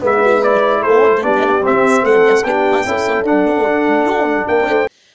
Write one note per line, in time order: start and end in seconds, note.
0.00 0.83 G#3
0.00 0.40 B3
0.00 0.80 B4
0.00 0.43 E5
0.40 1.22 E4
0.40 0.82 D5
0.80 1.22 A3
0.80 1.20 A4
0.80 1.23 C5
1.22 1.63 B3
1.22 1.61 D4
1.22 2.04 G4
1.22 1.63 D5
1.61 2.42 C4
1.61 2.02 C4
1.61 2.05 E5
2.02 2.43 A3
2.02 2.45 A4
2.02 2.44 F#5
2.44 2.84 B3
2.44 2.86 D4
2.44 2.86 G4
2.44 3.25 G5
2.85 3.23 C#4
2.85 3.25 E4
2.85 4.48 A4
3.23 4.44 D4
3.23 4.87 D4
3.23 4.47 F#5
4.47 4.68 A#3
4.47 4.68 A#4
4.47 4.87 G5
4.68 4.87 A3
4.68 4.87 C5